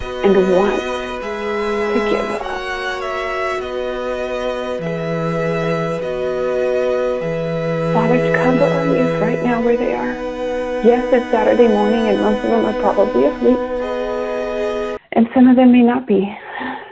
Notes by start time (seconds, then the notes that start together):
0.00 B3 F#4 B4 D#5
1.21 G#3 G#4 E5
2.37 A#3 F#4 C#5 F#5
3.01 E5
3.59 B3 B4 D#5
4.78 E3 G#4 E5
6.01 B3 F#4 D#5
7.20 E3 G#4 E5
9.58 B3 D#4 F#5
13.80 G#4 D#5